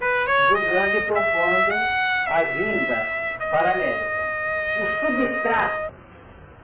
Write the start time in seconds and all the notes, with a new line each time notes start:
0.00 B4
0.27 C#5
0.54 D#5
1.14 E5
1.70 F#5
2.26 E5
3.39 D#5